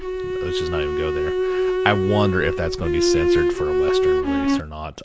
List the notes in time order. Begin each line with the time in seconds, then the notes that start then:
0.00 F#4
2.83 F4
3.55 F#4
4.23 C#4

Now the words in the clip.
Let's just not even go there. I wonder if that's going to be censored for a Western release or not.